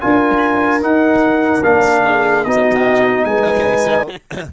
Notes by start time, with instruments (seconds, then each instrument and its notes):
0.00 tuba D4, trombone F4, horn A#4, trumpet G#5
0.81 trombone D#4, tuba D#4, trumpet F#5
1.63 tuba A#3, trombone D4, trumpet F5
2.05 horn G#4
2.44 tuba B3, trombone D#4, horn F#4, trumpet D#5
3.24 tuba G#3, horn B4, trumpet G#5